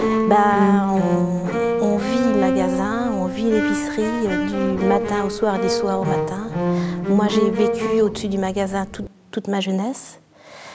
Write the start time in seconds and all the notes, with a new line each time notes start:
0.00 A3
0.51 G3
0.97 F3
1.50 A#3
2.00 C4
3.50 D4
4.00 D#4
4.28 D4
4.51 C4
4.79 A#3
5.04 G#3
5.54 A#3
6.03 D#3
6.53 F3
7.02 G3
7.30 A3
7.53 A#3
7.79 A3